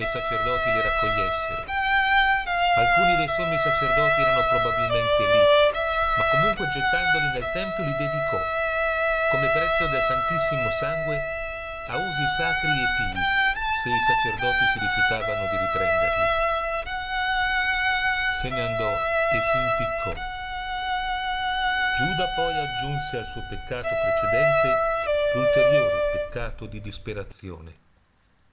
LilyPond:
\new Staff \with { instrumentName = "violin" } { \time 4/4 \tempo 4 = 73 e''2 g''4 f''4 | e''2 d''4 e''4 | fis''4 e''2.~ | e''2~ e''8 fis''4. |
g''8 a''4 g''8 fis''8 e''4.~ | e''8 fis''2 e''4.~ | e''8 fis''2.~ fis''8~ | fis''4 e''4. d''4. | }